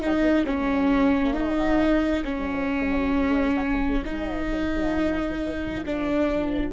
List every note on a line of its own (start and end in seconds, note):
0.00 0.45 D#4
0.46 1.34 C#4
1.34 2.23 D#4
2.24 4.03 C#4
4.05 5.84 D#4
5.85 6.71 D4